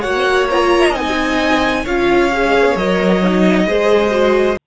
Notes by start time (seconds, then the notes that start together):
0.00 A#3 F#4 C#5 F#5
0.50 F4 A#5
0.89 C4 D#4 D#5 G#5
1.84 C#4 F4 C#5 F5
2.32 G#4
2.75 F#3 A#4 D#5
3.22 D#4
3.66 G#3 G#4 C5
4.10 F#4